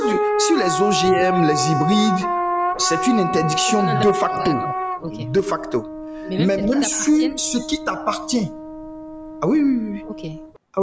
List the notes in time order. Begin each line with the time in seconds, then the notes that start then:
0.00 G#4
0.55 F#4
2.20 F4
2.77 F#4
4.99 D#4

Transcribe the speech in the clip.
que sur les OGM, les hybrides, c'est une interdiction C'est de facto. d'accord. Ok. De facto. Mais Mais même, sur ce qui t'appartient. Ah oui, oui, oui. Ok. Ah